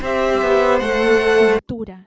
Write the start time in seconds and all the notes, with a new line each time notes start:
0.00 C4 G4 C5 E5
0.42 B3
0.79 A3 A4 F#5